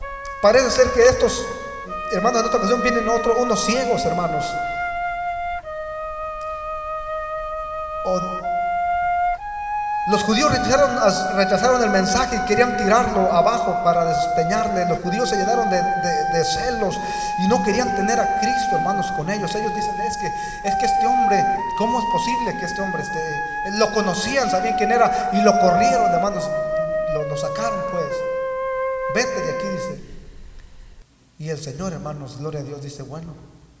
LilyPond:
\new Staff \with { instrumentName = "flute" } { \time 4/4 \tempo 4 = 64 cis''2 dis''2 | f''2 dis''2~ | dis''4 f''4 gis''4 fis''4~ | fis''2 f''2 |
g''2 gis''4 g''4~ | g''8 gis''4. g''4 ais''4 | gis''2 fis''4 f''4 | dis''4 cis''4 c''2 | }